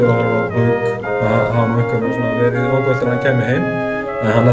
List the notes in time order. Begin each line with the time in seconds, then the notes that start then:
0.00 F3 C4 G#4 F5
0.49 G3 A#3 A#4 D#5
1.02 G#3 D#4 C5 F5
1.51 A#3 C#4 A#4 F#5
1.78 F5
2.01 C4 D#4 D#5
2.26 G#4
2.53 C#4 F5
3.01 A#3 C#5 F#5
3.50 C4 G#4 D#5 G#5
3.99 C#4 C#5
4.06 E5